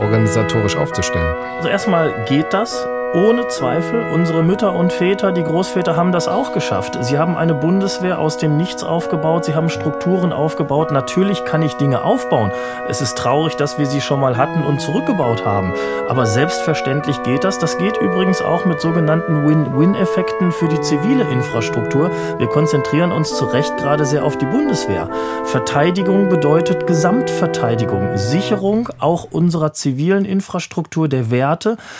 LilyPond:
<<
  \new Staff \with { instrumentName = "trumpet" } { \time 4/4 \tempo 4 = 67 e''4 dis''8 e''4. dis''4 | e''4 fis''2.~ | fis''1 | dis''1 |
gis''4 e''4 fis''4 d''4~ | d''2 cis''4 b'4~ | b'4 c''4 d''4 g'4 | a'4 b'4 g'4 fis'4 | }
  \new Staff \with { instrumentName = "horn" } { \time 4/4 b'2 cis''4 b'4~ | b'1~ | b'2 cis''2 | b'1~ |
b'4 ais'8 b'8 cis''4 b'4~ | b'2 a'2 | gis'4 a'4. fis'8 e'4~ | e'4 fis'4. e'4 dis'8 | }
  \new Staff \with { instrumentName = "trombone" } { \time 4/4 gis'4 fis'2. | gis'4 dis'2.~ | dis'2 cis'2 | fis'1 |
e'8 dis'8 cis'4 fis'2~ | fis'4 e'2 fis'4 | e'2 d'4 e'8 d'8 | c'4 b2. | }
  \new Staff \with { instrumentName = "tuba" } { \time 4/4 e4 b4 ais4 b4 | e4 b2.~ | b2 ais2 | b1 |
e4 fis8 gis8 ais4 b4 | a4 gis4 a4 d4 | e4 a4 b4 c'8 b8 | a4 dis4 e4 b,4 | }
>>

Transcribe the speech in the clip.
organisatorisch aufzustellen. Also erstmal geht das Ohne Zweifel, unsere Mütter und Väter, die Großväter haben das auch geschafft. Sie haben eine Bundeswehr aus dem Nichts aufgebaut, sie haben Strukturen aufgebaut. Natürlich kann ich Dinge aufbauen. Es ist traurig, dass wir sie schon mal hatten und zurückgebaut haben. Aber selbstverständlich geht das. Das geht übrigens auch mit sogenannten Win-Win-Effekten für die zivile Infrastruktur. Wir konzentrieren uns zu Recht gerade sehr auf die Bundeswehr. Verteidigung bedeutet Gesamtverteidigung, Sicherung auch unserer zivilen Infrastruktur der Werte.